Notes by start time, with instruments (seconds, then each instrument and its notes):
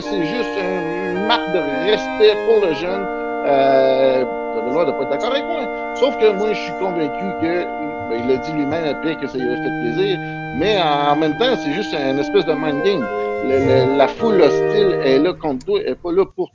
0.00 tuba D4, trombone F4, viola A#4, trumpet G#5
1.12 trombone D#4, tuba D#4, trumpet G5
1.69 tuba C4, viola C5
2.25 tuba G#3, trumpet G#5
2.83 tuba A#3, trombone D4, viola A#4, trumpet F5
9.33 tuba D#3, trombone D#4, trumpet G5
11.34 tuba D#4
12.17 tuba D4
12.46 tuba C4, viola C5
12.76 tuba A#3
13.00 trumpet F5
13.06 tuba G#3
13.59 tuba A#3, trombone D4, viola A#4
13.88 viola G#4
14.16 tuba D#3, trombone A#3, viola G4, trumpet D#5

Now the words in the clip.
c'est juste une marque de respect pour le jeune. Euh, vous avez le droit de ne pas être d'accord avec moi. Sauf que moi, je suis convaincu que, ben, il a dit lui-même après que ça lui avait fait plaisir, mais en même temps, c'est juste une espèce de mind game. la foule hostile est là contre toi, elle n'est pas là pour